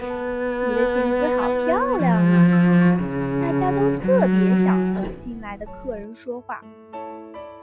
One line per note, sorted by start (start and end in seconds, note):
0.00 1.98 B3
1.98 2.98 F3
2.99 3.99 C#3
4.03 5.03 F#3